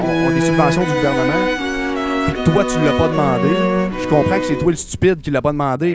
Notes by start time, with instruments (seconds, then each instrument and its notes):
0.00 cello E3, viola E4, violin B4 G#5
0.80 cello B3, viola D#4, violin F#5
1.55 cello A#3, viola C#4, violin F#4
1.95 violin E5
2.35 cello B3, viola B3, violin D#5
3.11 cello F#3, viola A#3, violin C#5
3.91 cello B2, viola D#4, violin B4